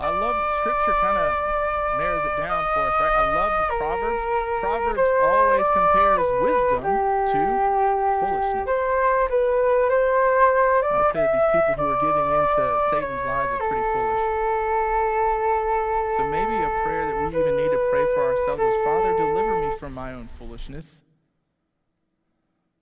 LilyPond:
\new Staff \with { instrumentName = "flute" } { \time 4/4 \tempo 4 = 97 d''1 | dis''2 ais'2 | c''4 d''4 b'4 g'4~ | g'2 c''4 b'4 |
c''4. d''8 e''4 d''4~ | d''4 cis''4 a'2~ | a'1 | b'2 a'2 | }